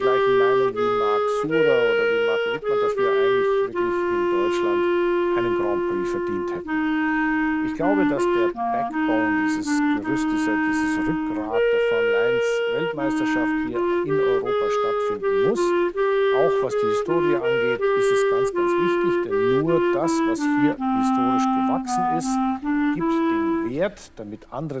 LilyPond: \new Staff \with { instrumentName = "clarinet" } { \time 4/4 \tempo 4 = 81 g'4 gis'4 ais'4. gis'8 | g'4 f'2.~ | f'4 dis'4. d'8 f'8 ais8 | dis'4 d'8 dis'2 ais'8~ |
ais'4. dis'4 f'8 g'8 gis'8~ | gis'8 g'8 f'8 g'4 gis'8 f'8 ais'8 | g'4 f'4 g'8 f'8 e'8 d'8 | c'4. b8 c'8 d'8 e'4 | }